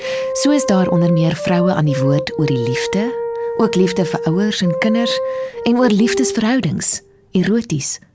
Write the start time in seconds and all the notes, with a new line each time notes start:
0.00 C5
1.36 D5
1.85 C5
2.28 A#4
4.62 C5
5.53 A#4
5.79 G#4
5.96 G4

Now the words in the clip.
So is daar onder meer vroue aan die woord oor die liefde, ook liefde vir ouers en kinders en oor liefdesverhoudings, eroties,